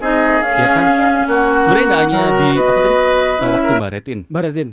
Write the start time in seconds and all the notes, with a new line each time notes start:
0.00 C4 D#4 G#4 D#5
0.41 C#4 F5
1.27 A#3 F#4 F#5
2.10 F#3 F#4 A#4
2.54 B3 B4 D#5
3.38 C#4 E4 E5
3.63 A#4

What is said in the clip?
Oh Iya iya, kan? iya benar. benar. Sebenarnya nggak hanya di apa tadi? Eh, waktu Mbak Retin Baratin.